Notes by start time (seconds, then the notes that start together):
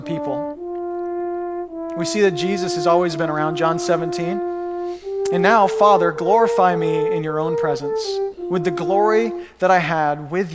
0.00 D4
0.56 F4
1.67 E4
2.21 F4
3.07 E4
3.33 F4
5.02 G4
5.60 A4
6.13 A#4
6.68 A4
7.25 A#4
7.80 A4
8.04 G4
8.37 F4